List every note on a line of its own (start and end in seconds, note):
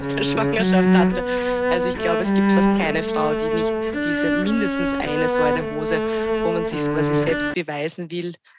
0.00 0.56 C#3
0.58 1.11 F#3
1.11 1.95 B3
1.98 2.23 A3
2.23 2.79 G3
2.84 3.93 A3
3.93 4.46 D4
4.46 5.02 C#4
5.05 5.60 B3
5.60 6.71 A3
6.71 7.27 D3
7.29 7.54 D4